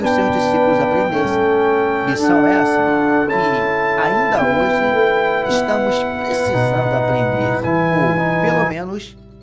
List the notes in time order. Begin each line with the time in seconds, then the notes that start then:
0.00 B3 D4 B4 G5
1.10 A3 C#4 A4
2.17 D4 F#5
3.26 C#4 E4 A5
4.37 B3 B4 G5
4.92 A3
5.43 B3 F#5
6.53 B2 D#4
7.63 E3 E4 G#5
8.17 D#4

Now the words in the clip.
os seus discípulos aprendessem. Lição essa que ainda hoje estamos precisando aprender, ou pelo menos